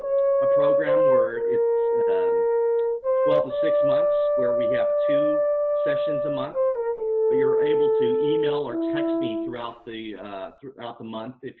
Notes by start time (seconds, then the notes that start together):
0.00 C#5
0.85 C5
1.32 A#4
3.03 C5
3.48 D5
6.53 C5
6.75 A#4
6.98 A4
8.69 E4